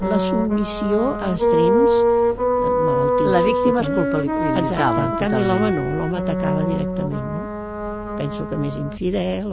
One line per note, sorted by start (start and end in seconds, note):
0.00 0.48 F#3
0.48 1.38 G#3
1.38 2.33 A#3
2.36 3.79 B3
3.80 4.26 C#4
4.26 4.73 D#4
4.74 5.22 E4
5.25 6.14 F#4
6.14 7.09 F#3
7.10 8.98 G#3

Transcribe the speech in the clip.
la submissió a extrems eh, malaltissos. La víctima es culpabilitzava. Exacte, en canvi l'home no, l'home atacava directament, no? Penso que més infidel